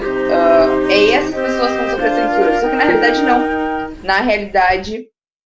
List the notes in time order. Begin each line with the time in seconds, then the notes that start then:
0.00 C3 D#4 G4 C5
1.30 C4 G4 C5 D#5
1.97 D4 F4 F5
2.30 A#4
2.61 D#4 G5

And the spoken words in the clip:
uh, é essas pessoas que vão sofrer censura. Só que na realidade não. Na realidade,